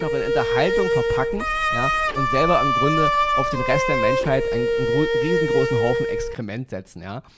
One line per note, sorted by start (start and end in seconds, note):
0.00 1.40 A#4
1.40 2.10 D#5
2.15 3.53 D5
3.53 4.24 C5
4.25 6.35 A#4